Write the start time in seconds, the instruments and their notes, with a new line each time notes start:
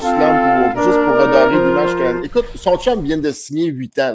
0.00 clarinet C4, bassoon F4, oboe A4, flute F5
0.74 bassoon A#3, clarinet D4, oboe A#4, flute D5
1.13 clarinet D#4
1.50 bassoon F3, clarinet F4, flute C5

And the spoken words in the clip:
slump ou juste pour redorer l'image canadienne. Écoute, son chum vient de signer 8 ans.